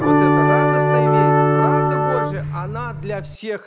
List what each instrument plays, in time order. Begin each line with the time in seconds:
0.00 tuba D3, trombone D4, horn F#4, trumpet D5
1.05 trumpet A4